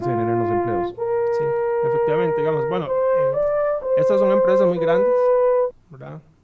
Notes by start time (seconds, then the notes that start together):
0.00 F4
0.97 A#4
2.86 C5
3.33 D5
3.81 C5
4.75 B4